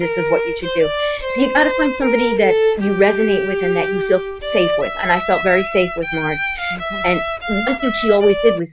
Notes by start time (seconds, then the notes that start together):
0.00 A#4
0.62 C5
0.80 D5
1.20 C5
2.00 A#4
2.37 A4
2.80 G4
4.41 D5
4.81 E5
6.01 G5
6.57 F5
6.79 E5
7.41 F5
7.79 E5
8.20 D5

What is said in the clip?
this is what you should do. So you got to find somebody that you resonate with and that you feel safe with. And I felt very safe with Marge. Okay. And one thing she always did was